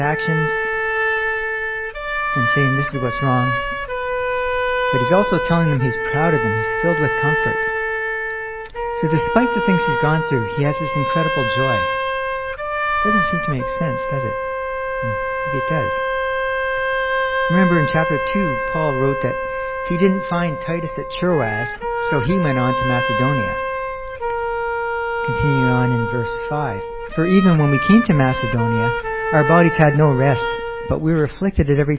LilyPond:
\new Staff \with { instrumentName = "oboe" } { \time 4/4 \tempo 4 = 62 a'2 d''4 cis''4 | b'2 a'2~ | a'4 ais'2 c''4~ | c''4 d''4 c''2~ |
c''1~ | c''2 gis'8 ais'8 c''4~ | c''4 ais'2. | dis''8 d''8 c''8 ais'8 a'4 ais'4 | }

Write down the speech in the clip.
actions and saying this is what's wrong, but he's also telling them he's proud of them. He's filled with comfort. So, despite the things he's gone through, he has this incredible joy. Doesn't seem to make sense, does it? Mm, maybe it does. Remember in chapter 2, Paul wrote that he didn't find Titus at Troas, so he went on to Macedonia. Continue on in verse 5. For even when we came to Macedonia, our bodies had no rest, but we were afflicted at every